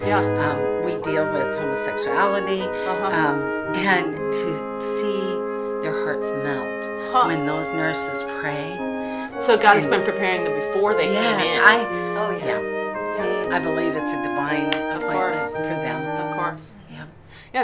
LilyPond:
<<
  \new Staff \with { instrumentName = "trumpet" } { \time 4/4 \tempo 4 = 116 gis'2 ais'4 b'4 | cis''4 b'4 ais'4. gis'8~ | gis'1 | dis''2 f''2 |
gis''2 fis''8 f''8 dis''4~ | dis''4 f''4 d''2 | dis''4 c''8 d''8 dis''4 gis''4 | g''4 f''4 g''2 | }
  \new Staff \with { instrumentName = "horn" } { \time 4/4 dis'2 ais'4. gis'8~ | gis'8 g'8 gis'2 g'4 | gis'1~ | gis'1~ |
gis'2 cis''2~ | cis''4 c''4 ais'4 gis'4 | ais'4 gis'4~ gis'16 g'8. f'4 | ais'1 | }
  \new Staff \with { instrumentName = "trombone" } { \time 4/4 b2 dis'2 | cis'4 dis'2~ dis'8 cis'8 | c'1~ | c'2 cis'2~ |
cis'4 dis'4 cis'4 ais'4 | gis'4 f'2. | dis'2. f'4 | dis'4 d'4 dis'4 d'4 | }
  \new Staff \with { instrumentName = "tuba" } { \time 4/4 gis,4 gis4 g4 gis4 | ais4 b8 cis'8 dis'4 dis4 | gis1~ | gis2 cis'2~ |
cis'4 c'4 ais8 gis8 g4 | gis4 a4 ais4 f4 | g4 gis8 ais8 c'4 d'4 | dis'4 ais4 dis2 | }
>>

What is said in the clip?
Yeah. Um, we deal with homosexuality, Uh-huh. um, and to see their hearts melt Huh. when those nurses pray. So God has And- been preparing them before they yes, came in. I. Oh yeah. Yeah. Yeah. I believe it's a divine appointment course. for them. Of course. Yeah. Yeah,